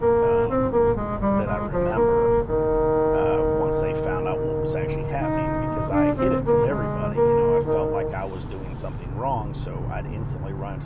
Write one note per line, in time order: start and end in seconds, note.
0.00 0.48 A#3
0.48 0.71 C4
0.71 0.95 A#3
0.95 1.19 G#3
1.20 1.44 G3
1.44 1.69 G#3
1.71 1.94 F3
1.94 2.44 A#3
2.47 5.19 D#3
5.19 5.91 D#4
5.91 6.16 D4
6.16 6.41 C4
6.45 6.68 A#3
6.68 7.14 G#3
7.14 7.63 A#3
7.63 8.13 D#3